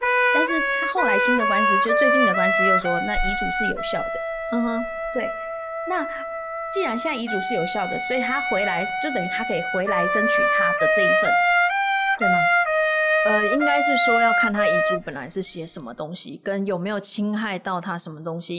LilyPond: \new Staff \with { instrumentName = "trumpet" } { \time 4/4 \tempo 4 = 128 b'4 cis''4 b'4 cis''4 | d''4 e''4 fis''2 | e''1~ | e''2.~ e''8 fis''8~ |
fis''1~ | fis''4 d''2 dis''4 | f''4 g''4 f''4 dis''4~ | dis''4 f''2 dis''4 | }